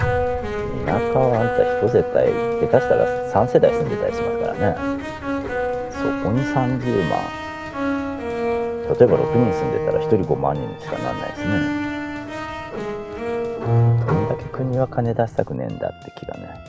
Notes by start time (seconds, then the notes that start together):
0.00 B3
0.42 G#3
0.89 A#3
1.35 B3
2.27 A#3
2.72 B3
3.63 A#3
3.87 G#3
4.08 A#3
4.54 B3
4.76 C#4
5.00 D#4
5.21 C#4
5.48 B3
5.93 C#4
6.35 D4
6.82 D#4
7.73 C#4
8.18 A#3
9.10 D#3
10.93 D#4
11.36 D4
12.27 D#4
12.76 G#3
13.17 A#3
13.63 A#2
14.10 D#3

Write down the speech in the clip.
田舎はあんた一世帯、下手したら3世代住んでたりしますからね。そこに30万。例えば6人住んでたら1人5万人しかなんないしね。どんだけ国は金出したくねえんだって気がね、